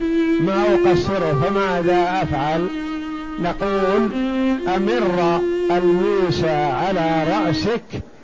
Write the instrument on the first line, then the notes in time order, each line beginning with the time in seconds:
viola
0.00 E4
0.53 F4
1.04 G4
1.81 F4
2.05 D#4
3.59 G4
4.11 C4
4.58 F4
6.90 D#4